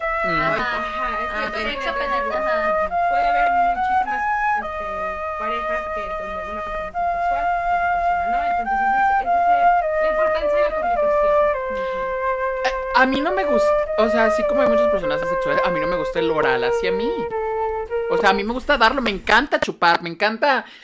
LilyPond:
\new Staff \with { instrumentName = "flute" } { \time 4/4 \tempo 4 = 104 e''4 dis''2 cis''4 | dis''4 f''4. fis''8 gis''4 | dis''1 | f''2. g''4 |
f''4 dis''4 d''8 dis''16 f''16 d''4 | c''2. d''4 | dis''4 d''4 c''2 | ais'2 a'4 ais'4 | }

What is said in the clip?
Mm. Ajá. Ajá, el Ah, coito penetrativo. penetra- ajá. Puede haber muchísimas este, parejas que donde una persona sea sexual, otra persona no. Entonces, ese es, ese es eh, la importancia de la comunicación. A, a mí no me gusta, o sea, así como hay muchas personas asexuales, a mí no me gusta el oral hacia mí. O sea, a mí me gusta darlo, me encanta chupar, me encanta.